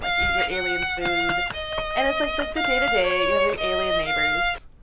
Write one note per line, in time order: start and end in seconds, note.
0.02 0.50 F5
0.50 1.00 F#5
1.00 1.51 F5
1.53 2.54 D#5
2.55 3.03 F5
3.03 3.54 C#5
3.57 4.05 D#5
4.05 4.56 F5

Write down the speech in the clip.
like eat your alien food. And it's like like the day to day. You have your alien neighbors.